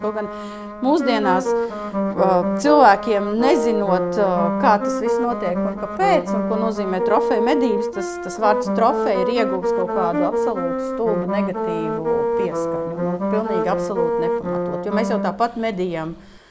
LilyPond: \new Staff \with { instrumentName = "bassoon" } { \time 4/4 \tempo 4 = 125 gis2 cis'8 c'8 ais8 gis8 | g8 f8 g8 dis8 gis4 dis4 | f4 g4 c'8 ais8 gis8 g8 | gis8 f8 g4 gis8 ais4.~ |
ais8 f'4 b8 g8 a8 b8 c'8 | ais8 a8 d'8 ais8 c'4 f8 g8 | a4 ais4 e4 f8 g8 | a8 f8 ais4 f4 g4 | }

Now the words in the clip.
Kaut gan mūsdienās. Uh, cilvēkiem nezinot, kā tas viss notiek un kāpēc, un ko nozīmē trofeja medības, tas, tas vārds trofeja ir ieguvis kaut kādu absolūti stulbu negatīvu pieskaņu. Nu, pilnīgi absolūti nepamatot. Jo mēs jau tāpat medījam